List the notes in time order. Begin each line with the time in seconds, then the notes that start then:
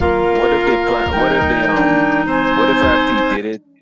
0.00 A#3 F4 A#4 F5
1.11 D#4 G5
1.72 D4
2.26 C4 C5 G#5